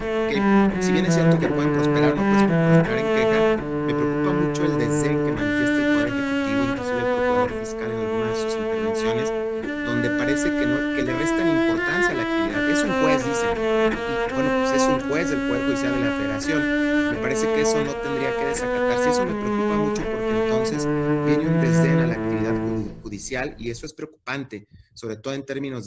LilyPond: \new Staff \with { instrumentName = "cello" } { \time 4/4 \tempo 4 = 84 a8 g8 fis8 e8 d4 g8 e8 | a4 d2~ d8 d'8~ | d'8 cis'4 b4 a4.~ | a4. d'2 e'8~ |
e'8 f'8 e'8 d'8 c'8 ais8 a8 ais8 | c'4 cis'2 d'4 | a4 ais4 b4 gis4 | a4 d4 e4 a,4 | }